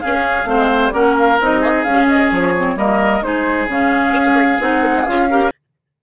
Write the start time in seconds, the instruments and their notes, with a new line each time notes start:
0.00 bassoon C#4, clarinet C#4, oboe G#4, flute F5
0.44 bassoon A3, clarinet C4, oboe C5
0.92 bassoon A#3, clarinet C#4, oboe A#4, flute F#5
1.18 flute F5
1.39 bassoon C4, clarinet D#4, flute D#5
1.60 oboe G#4
1.83 bassoon C#4, clarinet C#4, flute F5
2.07 flute D#5
2.31 bassoon F3, flute C#5
2.56 clarinet C4
2.75 bassoon G3, clarinet A#3, oboe A#4, flute D#5
3.21 bassoon G#3, clarinet D#4, oboe G#4, flute C5
3.67 bassoon C#3, clarinet C#4, flute F5
4.12 bassoon C#4
4.59 bassoon C4, clarinet D#4, flute F#5
5.06 bassoon C#4, clarinet F4, flute F5
5.30 clarinet G4, oboe A#4